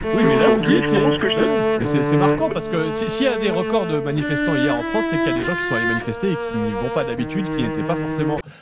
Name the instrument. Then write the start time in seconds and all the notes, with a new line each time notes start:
cello
0.02 A3
0.59 D3
1.20 A3
1.83 D3
2.38 A3
4.19 D4
4.79 E4
5.43 F4
6.01 A#3
7.18 D#3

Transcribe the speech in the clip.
Oui, mais, là, vous y étiez. Que je... Oui, mais c'est marquant parce que si- s'il y a des records de manifestants hier en France, c'est qu'il y a des gens qui sont allés manifester et qui n'y vont pas d'habitude, qui n'étaient pas forcément